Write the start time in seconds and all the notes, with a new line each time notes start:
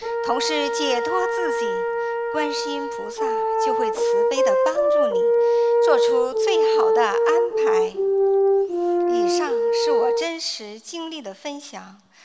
0.01 A#4
3.17 A4
3.97 A#4
4.34 C5
4.74 D5
5.11 A#4
6.32 A4
7.09 A#4
7.51 A4
7.94 G4
8.68 F4
9.47 A#4